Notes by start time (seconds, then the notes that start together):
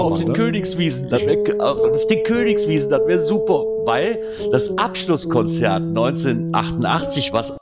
0.00 E3
0.56 F#3
1.15 G#3
1.75 A3
2.34 G#3
2.92 A3
4.38 G#3
4.66 F#3
5.22 E3
6.98 C#4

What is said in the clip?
auf Hammer, den ne? Königswiesen. Das wär, auf, auf den Königswiesen, das wäre super. Weil das Abschlusskonzert 1988, was